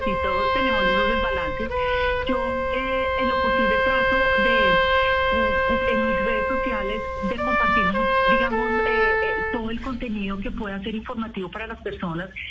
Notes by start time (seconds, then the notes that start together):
0.00 C5
1.69 B4
2.25 C5
7.37 D5
7.93 C5
8.50 A4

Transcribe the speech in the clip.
sí, todos tenemos esos desbalances. Yo eh, en lo posible trato de en mis redes sociales de compartir, digamos, eh, eh, todo el contenido que pueda ser informativo para las personas